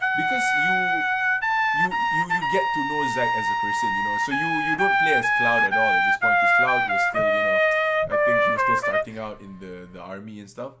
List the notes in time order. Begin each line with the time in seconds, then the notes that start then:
0.00 F#5
1.41 A5
1.90 A#5
2.28 A5
2.41 A#5
4.30 G#5
4.78 G5
5.22 G#5
5.70 G5
6.21 F5
6.66 G5
6.88 F5
7.13 D#5
8.10 D5
8.56 C5
8.82 D5
8.92 D#5